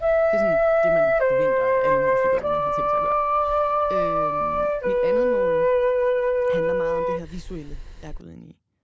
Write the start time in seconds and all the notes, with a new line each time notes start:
0.00 E5
1.19 C5
2.42 D5
4.82 B4